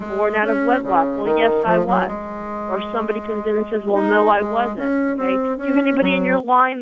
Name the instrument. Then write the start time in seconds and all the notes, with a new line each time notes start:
bassoon
0.00 G#3
0.42 C#4
0.84 C#3
1.24 D#3
1.65 F3
1.86 F#3
2.07 G#3
3.93 D#4
4.37 G#3
4.76 C#4
5.16 C4
5.57 C#4
6.01 F#3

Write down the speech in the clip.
born out of wedlock? Well, yes, I was. Or if somebody comes in and says, well, no, I wasn't. Okay? Do you have anybody in your line